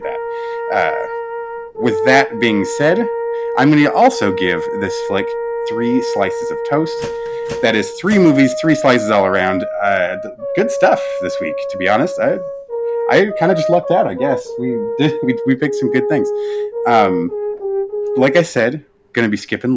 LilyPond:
\new Staff \with { instrumentName = "horn" } { \time 4/4 \tempo 4 = 104 ais'2. a'4 | ais'2~ ais'8 a'8 ais'4~ | ais'1~ | ais'2 dis''2~ |
dis''2 cis''2~ | cis''2 ais'4 dis''4 | cis''8 b'8 ais'2 gis'4~ | gis'4 ais'4 gis'8 g'8 gis'4 | }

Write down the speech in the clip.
that. Uh, with that being said, I'm going to also give this flick three slices of toast. That is three movies, three slices all around. Uh, good stuff this week, to be honest. I I kind of just lucked out, I guess. We did we, we picked some good things. Um, like I said, going to be skipping